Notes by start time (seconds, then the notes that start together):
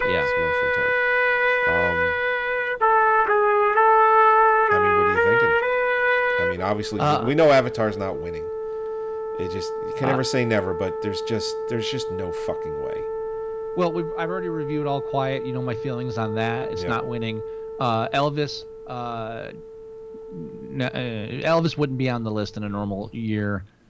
0.00 B4
2.80 A4
3.28 G#4
3.75 A4
4.68 G#4
5.15 A#4
5.61 B4
6.57 A4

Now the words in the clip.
Yeah. Smurf and Turf. Um, I mean, what are you thinking? I mean, obviously, Uh, we know Avatar's not winning. It just you can Uh, never say never, but there's just there's just no fucking way. Well, we've, I've already reviewed All Quiet. You know my feelings on that. It's Yeah. not winning. Uh, Elvis. Uh, uh, Elvis wouldn't be on the list in a normal year.